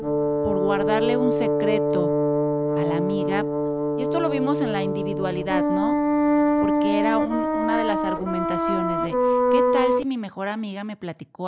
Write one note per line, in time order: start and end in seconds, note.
0.00 5.45 D3
5.48 7.28 D4
7.28 8.19 D#4
8.25 9.09 E4
9.09 10.00 B3